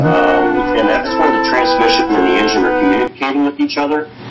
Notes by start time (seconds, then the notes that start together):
0.00 A#3 D4 F#4 F#5
0.52 B3 B4
0.79 G5
1.04 C4 E4 A4 A5
1.54 B3 B4 G5
2.05 A3 C5 F#5
2.56 B3 D#4 B4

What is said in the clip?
um, and that's where the transmission and the engine are communicating with each other.